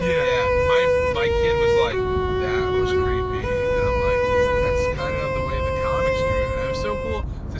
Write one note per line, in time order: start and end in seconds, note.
0.00 1.14 B4
1.14 1.90 A#4
1.92 3.42 F#4
3.42 4.94 B4
4.96 7.24 C5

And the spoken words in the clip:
Yeah. yeah. My my kid was like, that was creepy, and I'm like, that's kind of the way the comics drew it, and it was so cool to